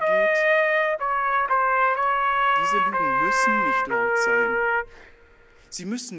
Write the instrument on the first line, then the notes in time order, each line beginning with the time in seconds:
trumpet
0.00 D#5
0.99 C#5
1.49 C5
1.95 C#5
2.92 C5
3.90 A#4